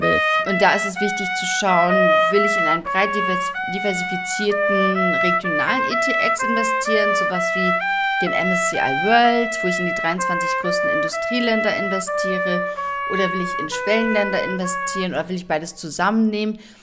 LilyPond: \new Staff \with { instrumentName = "trumpet" } { \time 4/4 \tempo 4 = 127 dis''4 e''4 fis''4. e''8 | dis''4 e''4 cis''4. fis''8~ | fis''4. d''4 e''4 d''8 | c''8 e''4 c''4 d''4 e''8~ |
e''8 g''4 e''4 g''4 e''8~ | e''4. c''4 d''4 e''8~ | e''4. d''4. cis''4~ | cis''4 b'2 cis''4 | }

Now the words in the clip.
willst. Und da ist es wichtig zu schauen, will ich in einen breit diversifizierten regionalen ETX investieren, sowas wie den MSCI World, wo ich in die 23 größten Industrieländer investiere oder will ich in Schwellenländer investieren oder will ich beides zusammennehmen?